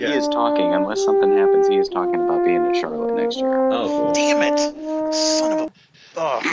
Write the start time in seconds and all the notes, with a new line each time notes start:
0.00 D4
0.91 G4
1.90 F4
2.87 A#3
3.33 C4
3.78 D4
4.75 D#4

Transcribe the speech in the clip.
Yeah. he is talking. Unless something happens, he is talking about being at Charlotte next year. oh, cool. damn it, son of a.